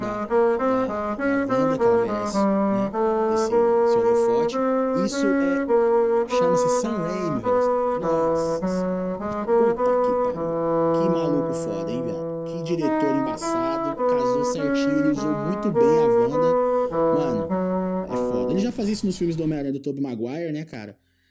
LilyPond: \new Staff \with { instrumentName = "bassoon" } { \time 4/4 \tempo 4 = 103 gis8 ais8 c'8 gis8 cis'8 c'8 ais8 gis8 | g4 a4 ais4.~ ais16 c'16~ | c'8. cis'4 ais4 b4 gis16~ | gis8. b4 e4 fis4 gis16~ |
gis16 ais8 b4 e2~ e16~ | e2 dis'4 e'4 | b4 cis'4 gis4 ais4 | b4 e4 fis4 b,4 | }